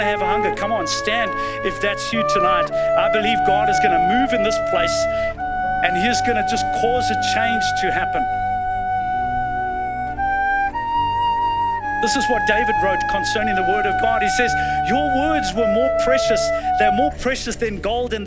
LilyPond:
\new Staff \with { instrumentName = "flute" } { \time 4/4 \tempo 4 = 112 gis'4 cis''2. | d''4 e''4 fis''2 | e''2 fis''2~ | fis''1~ |
fis''2. g''4 | ais''2 gis''2~ | gis''4 fis''2.~ | fis''4 e''2 fis''4 | }